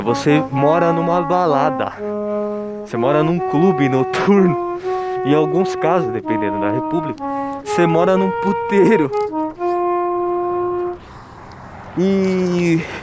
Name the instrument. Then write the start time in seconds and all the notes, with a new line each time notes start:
saxophone
0.00 C#4
0.26 C4
0.48 C#4
1.42 C4
1.93 G#3
2.89 F4
3.33 F#4
4.32 F4
4.79 F#4
6.20 D#4
7.15 C#4
7.63 G#4
8.11 A#4
9.08 G#4
9.28 D#4
9.55 F4